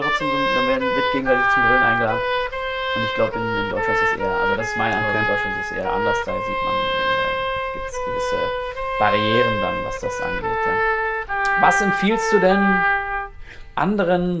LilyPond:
\new Staff \with { instrumentName = "oboe" } { \time 4/4 \tempo 4 = 144 d''8 c''4. b'4 g'4~ | g'4 b'4 c''2 | ais'4 a'4 ais'4 gis'4~ | gis'2 ais'4 c''4~ |
c''2. b'4~ | b'4 c''2. | b'4 a'2 g'4~ | g'4 a'4 g'2 | }